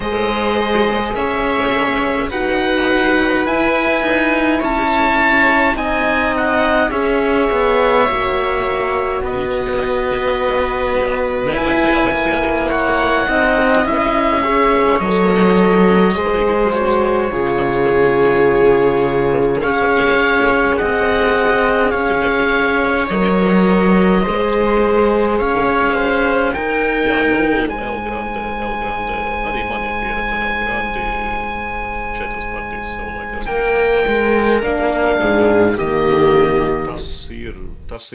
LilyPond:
<<
  \new Staff \with { instrumentName = "oboe" } { \time 4/4 \tempo 4 = 52 dis''4 e''4 fis''4 gis''4 | a''4 gis''8 fis''8 e''2 | dis''2 gis''4 fis''4 | e''4 dis''4. cis''4.~ |
cis''4 f''4 fis''4 f''4 | dis''2 f''4 g''4 | gis''1~ | gis''4 g''4 f''4 dis''4 | }
  \new Staff \with { instrumentName = "viola" } { \time 4/4 c''4 cis''4 b'2 | cis''4 dis''4 cis''2 | b'2. cis''8 dis''8~ | dis''8 cis''4. c''4 gis'4~ |
gis'4 cis''4 dis''4 cis''4~ | cis''4 c''4 cis''8 c''8 ais'4 | c''1~ | c''4 ais'4. gis'8 g'4 | }
  \new Staff \with { instrumentName = "horn" } { \time 4/4 gis'2 fis'4 e'4~ | e'4 dis'4 gis'4 fis'4~ | fis'2 e'4. dis'8 | e'8 gis'8 a'4 gis'8 fis'8 f'4~ |
f'4 gis'2. | ais'4 gis'2 dis'4~ | dis'1~ | dis'2 d'4 ais4 | }
  \new Staff \with { instrumentName = "cello" } { \time 4/4 gis4 cis'4 dis'4 e'8 dis'8 | cis'4 c'4 cis'8 b8 ais4 | b2 e'8 ais4 c'8 | cis'4 fis4 gis4 cis4~ |
cis4 cis'4 c'4 cis'4 | fis4 gis4 cis'4 dis'4 | gis1~ | gis4 ais8 gis8 ais8 gis,8 dis4 | }
>>